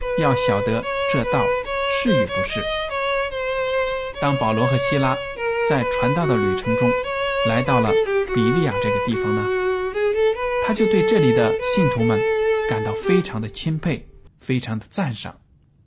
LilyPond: \new Staff \with { instrumentName = "violin" } { \time 4/4 \tempo 4 = 145 b'2 cis''4 b'4 | cis''4 c''8 cis''8 dis''4 cis''4 | c''2 cis''2~ | cis''4 ais'4 b'4 fis'4 |
b'4 cis''4. b'8 a'8 g'8 | fis'4 b'4 fis'2 | gis'8 a'8 b'4 a'2 | b'4 a'2~ a'8 g'8 | }